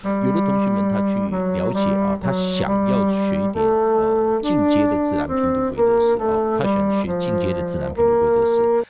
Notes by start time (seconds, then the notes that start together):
0.03 G3
1.30 F#3
1.73 G3
2.22 F#3
2.66 G3
3.53 A3
4.41 D4
5.27 C4
5.76 A#3
6.18 A3
6.61 G3
7.05 F3
7.96 A#3